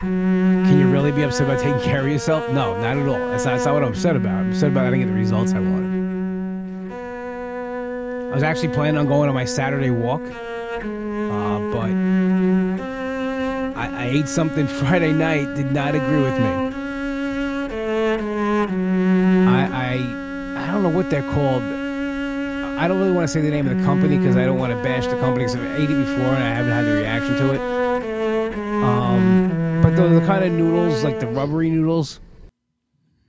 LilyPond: \new Staff \with { instrumentName = "cello" } { \time 4/4 \tempo 4 = 61 fis4 b4 ais4 b4 | fis2. b4~ | b2~ b8 ais8 gis4 | fis4 c'4 cis'2 |
c'4 cis'4 a8 gis8 fis4 | cis'1 | fis4 b4 cis'4 d'8 cis'8 | b8 a8 gis8 fis8 e4 a4 | }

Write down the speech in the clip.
can you really be upset about taking care of yourself? No, not at all. That's not, that's not what I'm upset about. I'm upset about I didn't get the results I wanted. I was actually planning on going on my Saturday walk, uh, but I, I ate something Friday night, did not agree with me. I, I I don't know what they're called. I don't really want to say the name of the company because I don't want to bash the company because I've ate it before and I haven't had the reaction to it. Um, but those are the kind of noodles like the rubbery noodles,